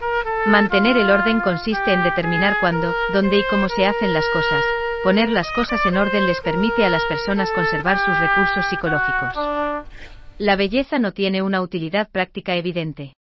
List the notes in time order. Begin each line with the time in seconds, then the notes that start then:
0.00 A#4
0.24 A4
0.69 F4
1.71 G4
2.22 G#4
2.71 A#4
3.22 C5
3.68 A#4
5.41 D#5
5.68 D5
5.92 C5
6.43 A#4
7.36 A4
7.84 G4
8.84 F#4
9.34 D4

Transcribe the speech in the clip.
Mantener el orden consiste en determinar cuándo, dónde y cómo se hacen las cosas. Poner las cosas en orden les permite a las personas conservar sus recursos psicológicos. La belleza no tiene una utilidad práctica evidente.